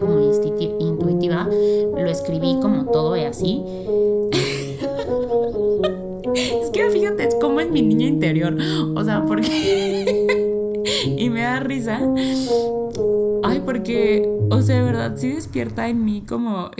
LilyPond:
\new Staff \with { instrumentName = "tuba" } { \time 4/4 \tempo 4 = 125 gis2 f4 gis4 | cis'4 c'4 ais4 fis4 | gis4 cis4 cis'8 b8 ais8 gis8 | fis4 b8 ais8 gis4 ais4 |
dis2. dis'4 | g4 gis2 cis4~ | cis4 c'4 ais4 gis4 | fis4 gis4 gis,4 cis4 | }